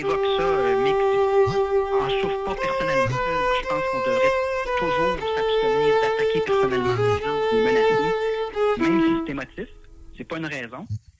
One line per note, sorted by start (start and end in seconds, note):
0.00 2.57 G4
2.57 3.09 C5
3.11 3.62 B4
3.63 4.65 C5
4.65 5.17 B4
5.20 6.46 A4
6.46 6.71 G4
6.71 6.96 F#4
6.96 7.21 G#4
7.21 8.50 A4
8.53 8.79 G#4
8.79 9.31 E4